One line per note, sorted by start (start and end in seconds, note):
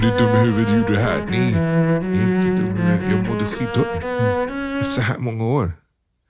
0.01 0.48 B3
0.48 0.98 A#3
1.02 1.27 G#3
1.29 1.52 F#3
1.52 2.01 E3
2.01 2.76 F#3
2.76 2.99 F3
2.99 3.24 F#3
3.27 3.52 G#3
3.54 4.01 A#3
4.01 4.48 B3
4.48 4.98 C#4